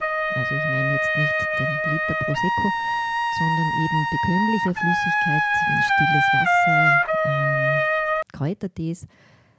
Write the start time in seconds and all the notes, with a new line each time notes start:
0.01 D#5
2.34 A#5
4.75 G#5
5.88 G5
6.45 F5
7.06 D#5